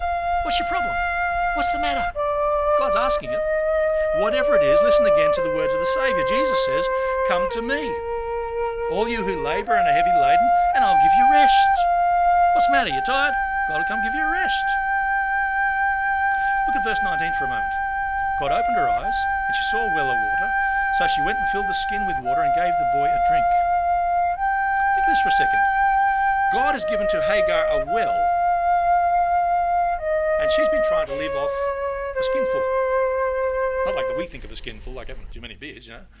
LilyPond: \new Staff \with { instrumentName = "flute" } { \time 4/4 \tempo 4 = 56 f''2 d''4 dis''4 | d''4 c''2 ais'4~ | ais'4 f''4 g''4 f''4 | g''1~ |
g''4~ g''16 f''8 g''2~ g''16~ | g''8. f''2 g''4~ g''16~ | g''4 dis''4 f''2 | dis''4 cis''4 c''2 | }